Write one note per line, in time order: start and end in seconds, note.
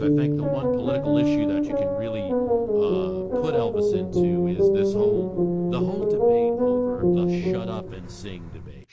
0.00 0.41 D3
0.41 0.61 C#4
0.61 0.81 B3
0.85 1.03 C#4
1.03 1.65 D4
1.69 2.29 C#4
2.29 2.47 B3
2.47 2.67 A#3
2.67 2.87 G#3
2.88 3.29 F#3
3.31 3.51 B3
3.51 3.72 A#3
3.72 3.91 G#3
3.91 4.11 F#3
4.14 4.55 F3
4.57 4.92 G3
4.92 5.13 G#3
5.15 5.35 F#3
5.36 5.77 F3
5.79 5.99 F#3
6.00 6.19 G#3
6.19 6.58 A#3
6.58 6.99 B3
7.01 7.42 F3
7.43 7.84 F#3